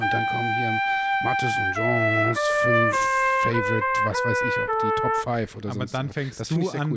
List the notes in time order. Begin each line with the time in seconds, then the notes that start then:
0.00 G5
1.75 E5
2.35 D5
2.92 C5
3.52 B4
3.80 C5
4.13 B4
4.68 A4